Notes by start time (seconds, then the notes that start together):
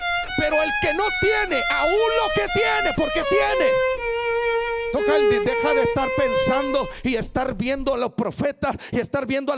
0.00 F5
0.27 F#5
0.51 G#5
0.99 F#5
1.50 F5
1.97 D#5
2.47 F5
2.98 D#5
3.22 C#5
3.48 C5
3.96 A#4
4.97 G#4
5.46 A#4
5.96 C5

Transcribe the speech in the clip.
Pero el que no tiene, aún lo que tiene, porque tiene. Toca deja de estar pensando y estar viendo a los profetas y estar viendo a